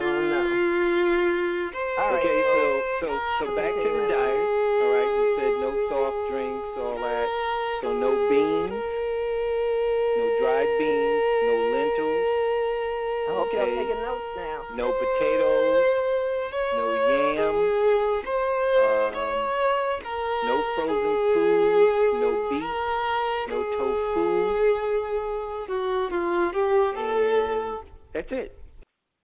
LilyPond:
\new Staff \with { instrumentName = "violin" } { \time 4/4 \tempo 4 = 69 f'2 c''4. ais'8 | gis'1 | ais'4 gis'4 ais'2~ | ais'1~ |
ais'4 c''2 cis''4 | gis'4 c''4 cis''4 ais'4 | gis'2 ais'4 gis'4~ | gis'4. fis'8 f'8 g'8 a'4 | }